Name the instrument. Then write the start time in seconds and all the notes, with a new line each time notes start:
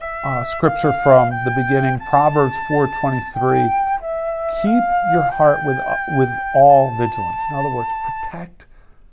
flute
0.00 E5
0.64 F5
1.30 G5
1.99 A5
3.33 G5
4.00 E5
4.66 F5
5.30 G5
6.68 A5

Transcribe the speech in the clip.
uh, scripture from the beginning, Proverbs 4:23. Keep your heart with, uh, with all vigilance. In other words, protect